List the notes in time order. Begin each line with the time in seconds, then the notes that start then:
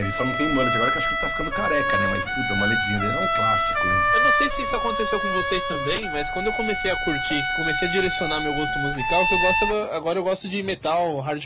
0.01 E5
1.50 C#5
2.25 F#5
2.99 E5
3.74 D5
4.49 C#5
6.02 F#5
8.98 A5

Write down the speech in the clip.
Ele só não tem mullet agora que eu acho que ele tá ficando careca, né? Mas, puta, o mulletzinho dele é um clássico, né? Eu não sei se isso aconteceu com vocês também, mas quando eu comecei a curtir, comecei a direcionar meu gosto musical, que eu gosto agora, eu gosto de metal, hard